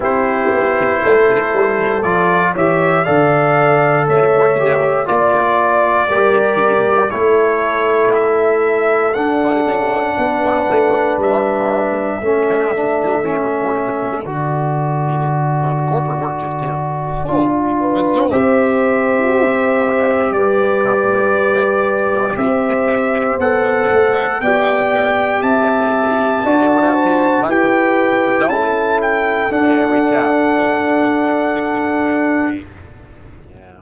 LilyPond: <<
  \new Staff \with { instrumentName = "trumpet" } { \time 4/4 \tempo 4 = 59 c''2 d''8 e''8 f''4 | e''4 d''2 cis''4 | e''4 fis''2 e''4~ | e''2 d''2~ |
d''2 e''2 | d''2 e''4 fis''4 | g''4 a''2 g''4 | a''8 g''8 fis''2. | }
  \new Staff \with { instrumentName = "horn" } { \time 4/4 g'4 a'4. cis''8 d''4 | cis''4 d''4 ais'4 a'4~ | a'2 b'2 | a'1~ |
a'4. b'8 c''2 | b'2 c''2 | d''4 e''4 d''8 c''8 b'4 | a'1 | }
  \new Staff \with { instrumentName = "trombone" } { \time 4/4 e'2 f'8 g'8 a'4~ | a'8 g'8 f'4 g'4 e'4~ | e'4 d'2. | cis'8 d'8 cis'4 fis'2~ |
fis'4 f'4 g'2~ | g'2. a'4 | g'2 fis'4 g'4 | e'4 d'2. | }
  \new Staff \with { instrumentName = "tuba" } { \time 4/4 c'8 b8 a8 g8 f8 e8 d4 | a4 ais4 g4 a4~ | a4 d'8 cis'8 b8 a8 g4 | a2 d2~ |
d4 d'4 c'2 | g2 c'4 b8 a8 | b4 c'4 d'4 e'4 | cis'4 d'2. | }
>>